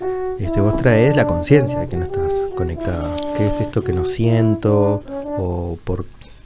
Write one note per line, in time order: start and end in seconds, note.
0.01 0.43 F#4
0.43 0.84 E4
0.84 1.47 D4
1.47 1.66 C#4
1.66 1.87 D4
1.91 2.09 F#4
2.09 2.50 G4
2.50 2.71 F#4
2.75 2.91 E4
2.91 3.75 D4
3.76 4.18 F#4
4.20 4.62 E4
4.62 5.03 D4
5.05 5.23 C#4
5.23 5.44 D4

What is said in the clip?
Este, vos traes la conciencia de que no estás conectada. ¿Qué es esto que no siento? O por,